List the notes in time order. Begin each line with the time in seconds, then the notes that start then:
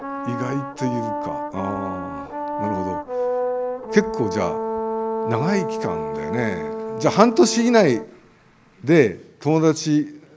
0.00 C#4
0.75 D4
1.52 C#4
2.30 D4
3.05 B3
3.85 A3